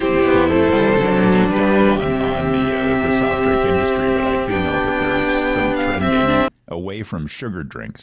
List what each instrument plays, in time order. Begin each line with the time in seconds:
0.00 cello C4, viola E4, violin G4 C5
0.25 cello B3
0.48 cello A3, violin A4
0.72 cello G3
1.01 cello F#3, viola D4
1.49 cello G3, violin G4 B4
1.97 cello C3, viola C4, violin E5
3.49 cello C4
4.49 cello B3, viola D4, violin G5
5.76 violin F5
6.00 viola C4, cello C4, violin E5
6.26 viola D4